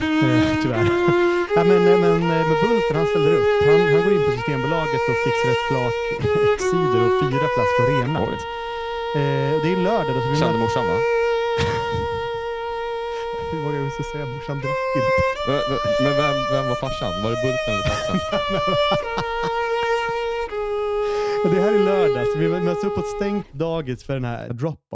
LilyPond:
\new Staff \with { instrumentName = "violin" } { \time 4/4 \tempo 4 = 82 dis'4 f'4 gis'4 ais'4 | gis'2 ais'2~ | ais'8 gis'8 fis'4 b'4 ais'4~ | ais'1~ |
ais'1 | c''4 d''2 dis''4~ | dis''4 d''4 ais'2 | gis'1 | }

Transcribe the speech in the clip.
Eh, tyvärr. ja, men, men eh, med Bulten, han ställer upp. Han, han går in på Systembolaget och fixar ett flak X-cider och fyra flaskor renat. Eh, och det är en lördag. Då, så vi Kände möts- morsan va? Hur många gånger ska jag säga morsan drack inte? Men- men- vem, vem var farsan? Var det Bulten eller Saxen? det här är lördag, så vi möts upp på ett stängt dagis för den här